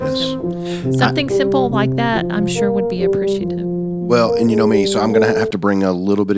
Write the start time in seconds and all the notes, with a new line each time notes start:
0.00 C4
0.42 F3
0.83 C3
1.29 G3
1.70 C3
2.14 F3
2.55 A#3
2.99 G3
3.40 F3
4.25 A#3
4.48 G#3
4.69 G3
5.09 A3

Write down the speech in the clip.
Yes. So something simple like that, I'm sure, would be appreciative. Well, and you know me, so I'm going to have to bring a little bit